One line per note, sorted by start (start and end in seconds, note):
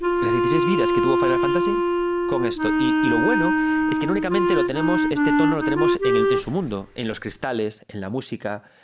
0.00 2.55 F4
2.55 4.26 D#4
4.27 4.69 F4
4.71 5.12 D#4
5.12 5.55 D4
5.57 5.74 D#4
5.74 5.96 F4
5.99 6.41 G4